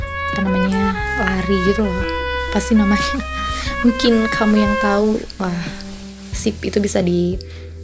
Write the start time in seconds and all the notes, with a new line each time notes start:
0.00 C#5
0.45 B4
0.70 A4
0.93 G#4
1.36 C#5
1.83 B4
2.75 C#5
3.18 D#5
3.65 C#5
3.86 C5
4.09 C#5
4.54 C5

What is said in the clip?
apa namanya lari gitu loh. Pasti namanya. Mungkin kamu yang tahu wah sip itu bisa di